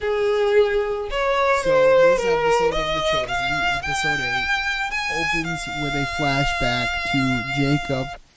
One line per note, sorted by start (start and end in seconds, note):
0.00 1.09 G#4
1.10 1.63 C#5
1.63 2.18 C5
2.18 2.71 A#4
2.71 3.26 D#5
3.28 3.82 F5
3.82 4.90 G5
4.90 5.44 G#5
5.44 8.16 F5